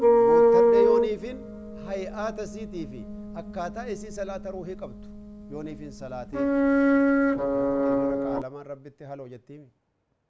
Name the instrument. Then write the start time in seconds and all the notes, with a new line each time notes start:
bassoon
0.00 A#3
1.05 G#3
6.32 C#4
7.36 C#3